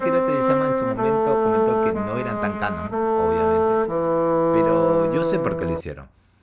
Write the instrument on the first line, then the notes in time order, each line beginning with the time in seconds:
bassoon
0.00 C4
0.97 A3
1.93 G#3
2.90 A3
3.87 E3